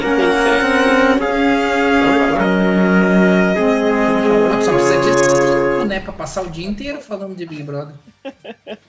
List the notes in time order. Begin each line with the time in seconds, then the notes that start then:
0.00 A#3 C#4 A#4 F#5
0.60 C4
1.18 C#4 G#4 F5
2.37 F#3 A#4 D#5
3.55 G#3 C4 G#4
4.70 C#3 F4 C#5